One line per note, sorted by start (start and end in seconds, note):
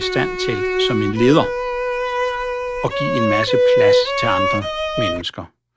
0.00 1.14 F#4
1.15 2.88 B4
2.90 3.47 C#5
3.47 4.04 B4
4.04 4.61 C#5
4.61 5.19 D#5